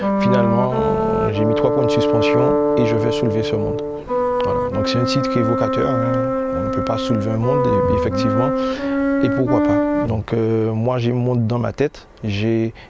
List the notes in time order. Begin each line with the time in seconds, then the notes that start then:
0.00 G3
0.70 A3
1.32 D3
4.06 B3
4.70 C4
7.40 B3
8.09 C4
8.76 C#4
9.45 D4